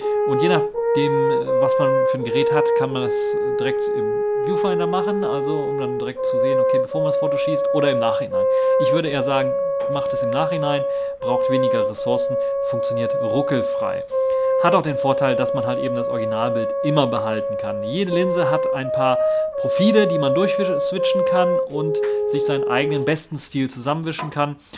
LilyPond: \new Staff \with { instrumentName = "horn" } { \time 4/4 \tempo 4 = 83 gis'4 ais'4 c''4 ais'4 | gis'1~ | gis'8 c''4 cis''2 c''8~ | c''8 cis''2. c''8~ |
c''8 cis''2. c''8~ | c''8 cis''2.~ cis''8~ | cis''4 c''4 dis''4 cis''4~ | cis''4 c''4 gis'2 | }